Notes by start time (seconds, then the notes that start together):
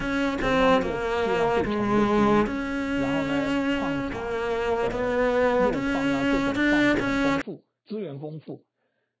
0.00 C#4
0.41 C4
0.82 A#3
1.64 G#3
2.46 C#4
4.12 A#3
4.91 B3
5.73 C#4
6.55 D4
6.99 C#4